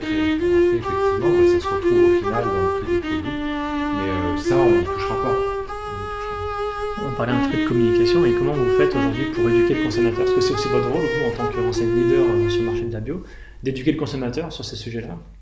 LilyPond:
\new Staff \with { instrumentName = "viola" } { \time 4/4 \tempo 4 = 148 dis'4 f'4 g'4 f'4 | g'8 f'4 g'16 gis'16 g'4 f'8 dis'8 | d'2. f'4 | g'2 gis'2~ |
gis'2 cis'8 dis'8 f'4~ | f'4 fis'4 cis'8 dis'8 f'4 | dis'8 f'8 fis'4 gis'4 ais'4 | gis'8 fis'8 f'2. | }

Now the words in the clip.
créer. Alors après, effectivement, bah, ça se retrouve au final dans le prix du produit, mais euh, ça, on n'y touchera pas. On n'y touchera pas. On parlait un petit peu de communication et comment vous faites aujourd'hui pour éduquer le consommateur? Parce que c'est aussi votre rôle, vous, en tant qu'enseigne leader euh, sur le marché de la bio, d'éduquer le consommateur sur ces sujets-là.